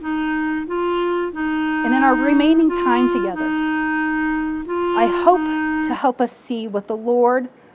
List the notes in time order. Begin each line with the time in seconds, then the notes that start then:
0.00 D#4
0.66 F4
1.32 D#4
2.66 F4
3.32 D#4
4.65 F4
5.29 D#4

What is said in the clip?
and in our remaining time together, I hope to help us see what the Lord,